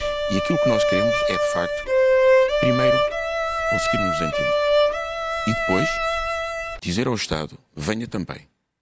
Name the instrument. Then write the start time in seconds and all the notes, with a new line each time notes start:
violin
0.00 D5
1.87 C5
2.48 D5
3.10 E5
4.32 D5
4.92 E5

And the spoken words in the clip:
E aquilo que nós queremos é, de facto, primeiro, conseguirmos entender. E depois, dizer ao Estado, venha também.